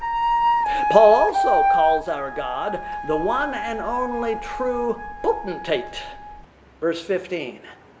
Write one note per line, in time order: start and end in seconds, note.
0.00 0.64 A#5
0.64 1.31 G#5
1.32 1.99 G5
1.99 6.45 G#5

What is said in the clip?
Paul also calls our God the one and only true potentate. Verse 15.